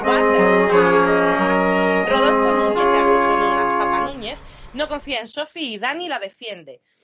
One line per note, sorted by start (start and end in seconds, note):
0.00 0.34 G#3
0.00 0.71 C4
0.00 1.38 G#4
0.00 0.71 D#5
0.37 0.70 F#3
0.70 1.37 F3
0.70 2.08 C#4
0.70 1.05 C#5
1.06 2.76 D#5
1.37 2.06 F#3
1.37 2.05 A#4
2.05 2.74 G#3
2.05 2.74 C4
2.05 4.10 G#4
2.74 4.10 C#3
2.74 4.10 F4
2.74 4.12 C#5